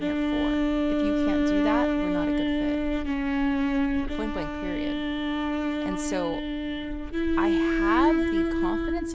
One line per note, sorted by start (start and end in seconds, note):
0.00 3.05 D4
3.05 4.07 C#4
4.08 7.11 D4
7.11 9.14 E4